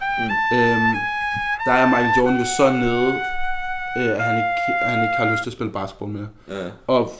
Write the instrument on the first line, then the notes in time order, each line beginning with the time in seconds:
trumpet
0.00 G5
0.29 A5
0.93 G#5
1.58 A5
2.24 F#5
4.18 F5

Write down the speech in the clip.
Mm. Øhm, der er Michael Jordan jo så nede, øh, at han ikke, han ikke har lyst til at spille basketball mere Ja, og